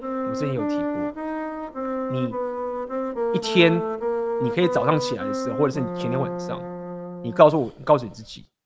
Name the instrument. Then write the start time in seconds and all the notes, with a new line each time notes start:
bassoon
0.00 C4
0.56 D4
1.15 D#4
1.74 C4
2.30 B3
2.88 C4
3.14 A#3
3.41 A3
3.99 A#3
4.59 B3
5.17 C4
5.73 F3